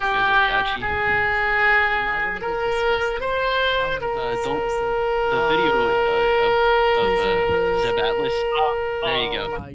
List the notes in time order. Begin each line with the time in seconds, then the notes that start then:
0.00 G4
0.81 G#4
2.41 A#4
3.20 C5
4.00 A#4